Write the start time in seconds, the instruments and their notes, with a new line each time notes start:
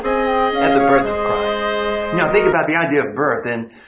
0.00 bassoon C4, clarinet G#4, oboe D#5, flute G#5
0.26 flute G5
0.52 bassoon C#4, flute F5
0.78 oboe C#5
1.03 bassoon G#3, oboe C5, flute D#5
2.30 clarinet F#4, oboe A#4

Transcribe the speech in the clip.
at the birth of Christ. Now think about the idea of birth and